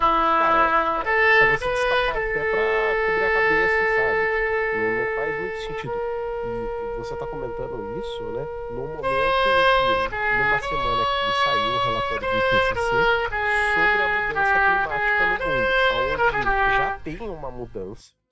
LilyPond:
\new Staff \with { instrumentName = "oboe" } { \time 4/4 \tempo 4 = 113 e'2 a'4 b'4 | a'1~ | a'2. ais'4~ | ais'1~ |
ais'4 c''2 gis'4 | cis''2. c''4 | ais'4 gis'2 g'4 | gis'4 c''4. ais'16 gis'16 g'4 | }